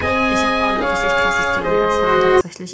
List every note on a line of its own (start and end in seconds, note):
0.00 0.79 C4
0.00 2.01 G#4
0.00 0.82 D#5
0.00 0.79 G#5
0.79 1.60 C#4
0.79 1.63 C#5
0.79 1.61 F5
1.63 2.41 G#3
1.63 2.41 C5
1.63 2.41 D#5
2.02 2.41 F#4